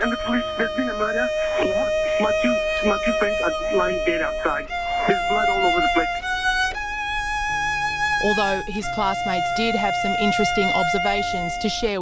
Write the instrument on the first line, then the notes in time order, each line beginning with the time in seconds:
violin
0.00 D#5
4.69 F5
6.22 F#5
6.74 G#5
8.81 F5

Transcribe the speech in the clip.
and the police. There's been a murder. Yeah. My two my two friends are lying dead outside. There's blood all over the place. although his classmates did have some interesting observations to share